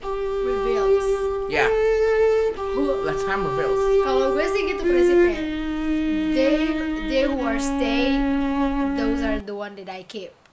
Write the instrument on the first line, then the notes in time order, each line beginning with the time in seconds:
viola
0.02 G4
1.53 A4
2.57 G4
4.83 F4
5.33 D#4
7.37 C#4